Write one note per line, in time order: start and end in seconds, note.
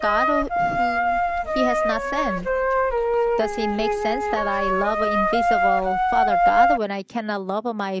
0.00 0.45 D#5
0.49 1.45 F5
1.45 1.92 D#5
1.92 2.40 C#5
2.44 2.90 C5
2.90 3.39 A#4
3.39 4.35 G#4
4.35 4.83 C#5
4.84 5.32 D#5
5.32 5.80 F5
5.84 6.29 F#5
6.29 6.77 F5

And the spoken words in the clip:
God whom he has not sent. Does it make sense that I love invisible Father God when I cannot love my